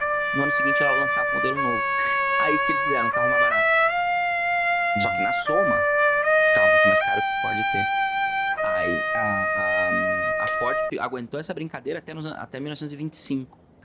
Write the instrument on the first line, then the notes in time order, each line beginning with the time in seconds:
trumpet
0.00 D5
1.55 C#5
3.12 D5
3.51 E5
3.89 F5
5.45 D5
6.23 D#5
7.00 G5
8.56 D#5